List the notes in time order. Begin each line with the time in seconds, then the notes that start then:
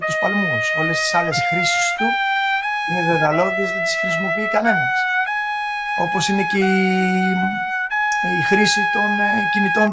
0.01 D#5
1.31 F5
1.98 G5
2.62 G#5
3.30 E5
4.63 F#5
5.25 G#5
6.60 F#5
7.90 G#5